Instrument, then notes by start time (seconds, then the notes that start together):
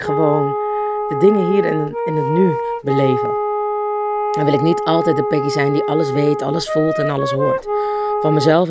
saxophone
0.00 G#4
1.90 A#4
2.82 G#4
6.65 D#5
7.14 C#5
7.36 C5
7.62 G#4